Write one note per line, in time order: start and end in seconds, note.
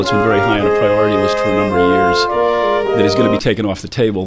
0.00 0.57 C#4
0.00 0.29 F4
0.00 0.58 F5
0.07 0.29 G#4
0.29 0.57 G4
0.29 0.58 A#4
0.58 1.72 G#3
0.58 1.69 G#4
0.58 2.29 C5
0.58 1.71 D#5
1.69 2.29 A3
1.69 2.82 F4
1.69 2.28 F5
2.28 2.60 A#3
2.28 3.39 A#4
2.28 2.84 D5
2.60 2.83 G#3
2.83 3.39 G3
2.83 3.14 A#3
2.83 3.39 D#5
3.14 3.39 C4